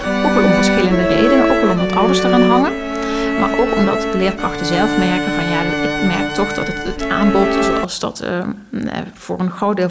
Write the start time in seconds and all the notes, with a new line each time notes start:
0.00 G3 B3 D5 F#5
0.88 A3 E4 C#5 E5
1.76 F#3 F#4 A4 D5
2.63 A3 C#4 E5
4.37 D3 D4 F#5
6.97 A3 C#4 E5
7.39 G4